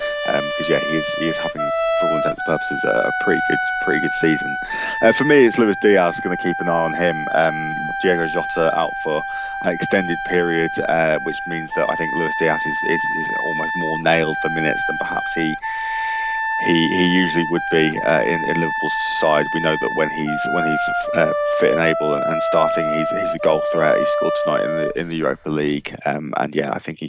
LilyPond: \new Staff \with { instrumentName = "clarinet" } { \time 4/4 \tempo 4 = 77 d''2 e''4 fis''4~ | fis''2 a''4 g''4~ | g''1~ | g''2. a''4~ |
a''2 g''2 | a''2~ a''8 g''8 a''4~ | a''2 f''4 d''4 | e''2 d''2 | }